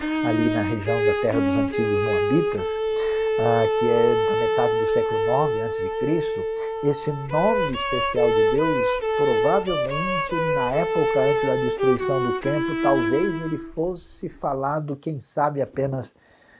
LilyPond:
\new Staff \with { instrumentName = "violin" } { \time 4/4 \tempo 4 = 140 dis'2 gis'4 cis'4 | gis'2 a'2~ | a'1~ | a'1~ |
a'4 b'4 cis''4 a'4 | b'4 a'4. d''8 cis''4 | b'4 a'2~ a'8 g'8 | fis'4 e'2. | }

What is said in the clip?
ali na região da terra dos antigos Moabitas, uh, que é da metade do século IX a.C., esse nome especial de Deus, provavelmente na época antes da destruição do templo, talvez ele fosse falado, quem sabe, apenas